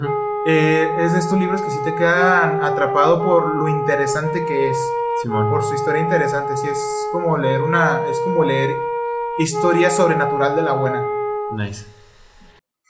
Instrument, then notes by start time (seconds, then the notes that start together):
saxophone
0.00 G#4
2.11 G4
3.13 G#4
4.20 A#4
5.25 G#4
7.38 A#4
9.48 G#4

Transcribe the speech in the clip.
Eh, es de estos libros que sí te quedan atrapado por lo interesante que es, Simón. por su historia interesante. Sí, es como leer una, es como leer historia sobrenatural de la buena. Nice.